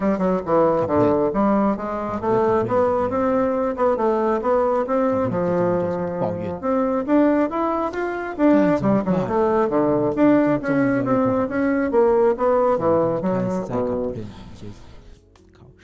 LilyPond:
\new Staff \with { instrumentName = "bassoon" } { \time 4/4 \tempo 4 = 136 g8 fis8 e4 d4 g4 | gis4 a4 b4 c'4~ | c'8 b8 a4 b4 c'4 | f2. c'4 |
d'4 e'4 f'4 d'4 | g8 fis8 a4 d4 d'4 | cis'4 c'4 cis'4 ais4 | b4 e4 fis4 b,4 | }